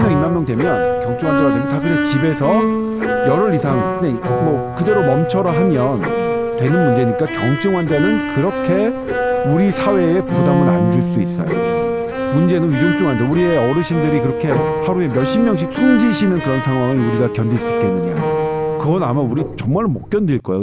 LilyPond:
\new Staff \with { instrumentName = "double bass" } { \time 4/4 \tempo 4 = 99 fis4 b4 cis'4 d'4 | a4 b4 fis4 b,4 | b4 ais8 gis8 ais4 b4 | e'4 d'4 c'4 b4 |
c'4 f2 ais4 | c'4 d'4 dis'4 ais4 | dis4 c'4 d'4 dis'4 | gis4 ais4 dis2 | }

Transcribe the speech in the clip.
명, 이만 명 되면 경증 환자가 되면 다 그냥 집에서 열흘 이상 그냥 뭐 그대로 멈춰라 하면 음. 되는 문제니까 경증 환자는 그렇게 우리 사회에 부담은 안줄수 있어요. 네. 문제는 위중증 환자, 우리의 어르신들이 그렇게 하루에 몇십 명씩 숨지시는 그런 상황을 우리가 견딜 수 있겠느냐. 네. 그건 아마 우리 정말로 못 견딜 거예요.